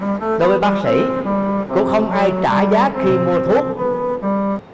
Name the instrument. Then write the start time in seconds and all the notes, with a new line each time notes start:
bassoon
0.00 G3
0.19 A3
0.39 B3
0.62 G3
0.84 C4
1.24 G3
1.67 C3
2.08 F#3
2.48 G3
2.93 C4
3.76 B3
4.21 G3